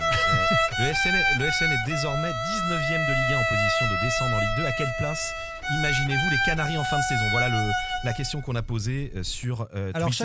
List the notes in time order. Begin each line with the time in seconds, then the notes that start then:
0.00 E5
0.72 F#5
0.92 G5
1.39 F#5
1.89 E5
5.62 F#5
6.10 G5
6.56 F#5